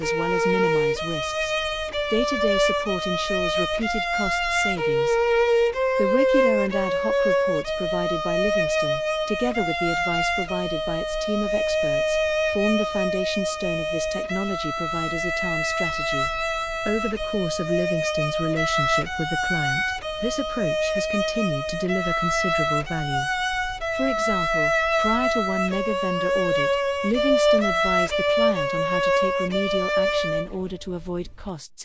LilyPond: \new Staff \with { instrumentName = "violin" } { \time 4/4 \tempo 4 = 63 ais'4 dis''4 d''4 dis''4 | f''4 ais'4 c''4 cis''4 | dis''2 f''4 dis''4~ | dis''2. e''4~ |
e''2 dis''4. e''8 | fis''4 dis''2 e''4 | fis''4 e''2 cis''4~ | cis''8 d''8 e''8 d''8 cis''4 d''4 | }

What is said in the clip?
as well as minimize risks. Day to day support ensures repeated cost savings. The regular and ad hoc reports provided by Livingston, together with the advice provided by its team of experts, form the foundation stone of this technology provider's ITAM strategy. Over the course of Livingston's relationship with the client, this approach has continued to deliver considerable value. For example, prior to one mega vendor audit, Livingston advised the client on how to take remedial action in order to avoid costs